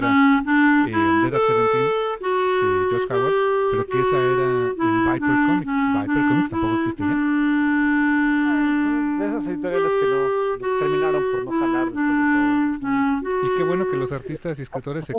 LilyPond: \new Staff \with { instrumentName = "clarinet" } { \time 4/4 \tempo 4 = 136 cis'4 d'4 e'4 a'4~ | a'4 fis'2 g'4~ | g'8. fis'2 e'4 d'16~ | d'8. cis'4 d'4 e'4 d'16~ |
d'1~ | d'2 g'2 | fis'2 e'4 d'4~ | d'4 cis'4 fis'2 | }